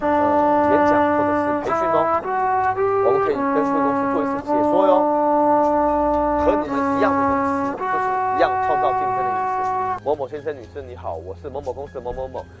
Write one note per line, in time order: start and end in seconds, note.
0.01 1.67 D4
1.67 2.22 E4
2.23 2.76 F#4
2.76 3.31 G4
3.33 4.44 C#4
4.44 6.66 D4
6.66 7.77 C#4
7.78 9.98 F#4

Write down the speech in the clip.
呃演讲或者是培训哦。我们可以跟贵公司做一次解说哟。和你们一样的公司，就是一样创造竞争的意思。某某先生、女士，你好，我是某某公司的某某某。